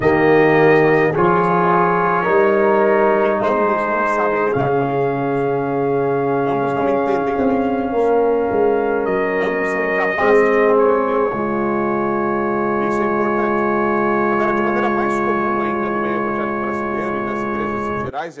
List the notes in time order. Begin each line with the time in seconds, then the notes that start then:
0.00 D#3 A#3 G4 D#5
1.11 F3 F4 G#4 C#5
2.23 G3 D#4 A#4
3.38 G#3 G#4 C5
4.52 C#3 C#4 F5
6.79 C#4
7.37 C4
7.92 A#3 A#4
8.50 G#3
9.05 F#3 D#5
10.17 G#3 C4 G#4
10.78 C#5
11.32 C#3 G#3 F4